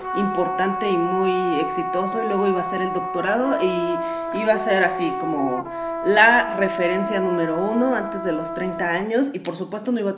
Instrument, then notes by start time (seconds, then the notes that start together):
trombone
0.00 F#4
3.41 E4
4.52 F#4
5.64 E4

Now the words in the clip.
importante y muy exitoso y luego iba a hacer el doctorado y iba a ser así como la referencia número uno antes de los 30 años y por supuesto no iba a